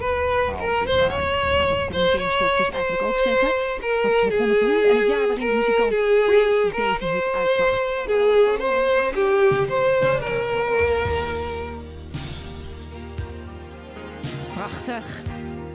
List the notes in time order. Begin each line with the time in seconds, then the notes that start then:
0.00 B4
0.59 A#4
0.86 C5
1.09 C#5
1.92 C5
2.18 C#5
2.72 C5
3.82 A#4
4.30 G#4
5.40 A#4
5.90 G#4
6.72 A#4
7.00 C5
8.06 G#4
8.59 C5
9.14 G4
9.68 C5
10.19 A#4